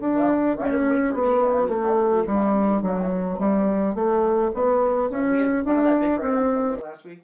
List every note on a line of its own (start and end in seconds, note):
0.00 0.57 D4
0.58 1.14 C#4
1.14 1.68 B3
1.68 2.24 A3
2.26 2.81 G3
2.81 3.38 F#3
3.39 3.94 G3
3.94 4.51 A3
4.54 5.09 B3
5.09 5.64 C#4
5.64 6.20 D4
6.20 6.77 C4